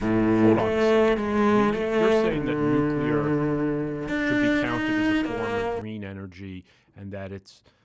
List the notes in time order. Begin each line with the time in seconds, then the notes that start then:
0.00 A2
0.59 A3
1.17 G#3
1.73 A3
2.34 D3
4.08 D4
4.66 D#4
5.25 A#3